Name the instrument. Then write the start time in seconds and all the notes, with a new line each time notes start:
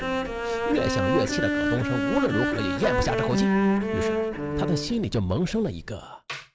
cello
0.00 C4
0.25 A#3
0.75 C4
1.28 D4
1.80 C#4
2.30 D4
2.56 C#4
2.81 B3
3.07 A3
3.31 G3
3.81 A3
4.36 D3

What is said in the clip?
越想越气的葛东升无论如何也咽不下这口气，于是他的心里就萌生了一个